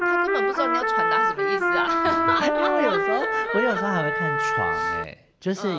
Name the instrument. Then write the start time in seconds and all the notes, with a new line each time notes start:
trumpet
0.00 F4
0.27 G4
0.56 E4
0.81 A4
1.37 G4
1.60 F4
1.87 E4
2.40 D4
2.93 G4
3.19 A4
3.46 A#4
3.75 A4